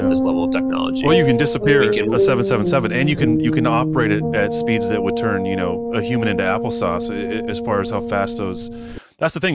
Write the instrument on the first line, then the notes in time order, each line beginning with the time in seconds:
tuba
0.00 C4
1.08 A#3
1.59 G#3
2.14 G3
2.61 F3
3.18 D#3
4.20 A#3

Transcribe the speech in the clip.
with this level of technology. Well, you can disappear we can- a seven seven seven, and you can you can operate it at speeds that would turn you know a human into applesauce. As far as how fast those, that's the thing.